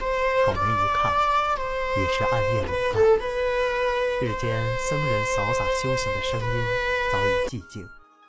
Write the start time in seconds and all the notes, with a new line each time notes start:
0.00 C5
0.55 D5
1.57 C5
2.67 B4
2.94 A4
3.19 B4
4.26 C5
6.40 B4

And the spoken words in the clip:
挑眉一看，已是暗夜笼盖。日间僧人扫洒修行的声音早已寂静，